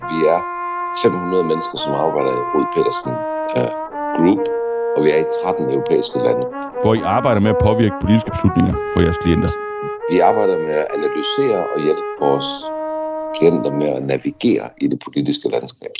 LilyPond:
\new Staff \with { instrumentName = "trombone" } { \time 4/4 \tempo 4 = 138 f'1 | dis'4 f'2 dis'4~ | dis'4 d'4 ais2~ | ais2 b4 cis'8 b8 |
cis'4 b4 cis'8 dis'8 e'8 fis'8 | gis'2. ais'4~ | ais'4 gis'2. | cis'4 dis'2. | }